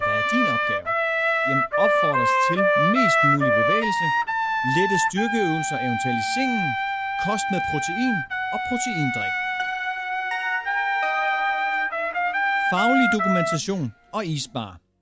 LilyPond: \new Staff \with { instrumentName = "trumpet" } { \time 4/4 \tempo 4 = 141 d''2 e''2 | d''4 c''4 d''4 e''4 | d''4 ais''4 a''2 | g''1~ |
g''2.~ g''8 fis''8~ | fis''1~ | fis''4 g''2. | e''8 f''8 g''4 f''4 e''4 | }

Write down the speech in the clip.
hvad er din opgave? Jamen opfordres til mest mulig bevægelse, lette styrkeøvelser eventuelt i sengen, kost med protein og proteindrik. Faglig dokumentation og isbar.